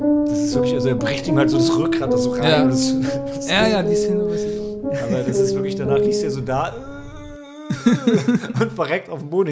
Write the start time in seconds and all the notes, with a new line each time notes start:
0.00 D4
0.52 B3
0.99 C#4
1.27 D#4
1.52 E4
2.06 B3
2.55 C4
3.04 C#4
3.59 F#3
3.81 G#3
4.83 C#4
5.32 G3
5.84 G#3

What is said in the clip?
Das ist wirklich, also er bricht ihm halt so das Rückgrat da so rein. Ja. Das, das, Ja, ja, die Szene weiß ich auch. Aber das ist wirklich, danach liest er so da äh, und verreckt auf dem Boden.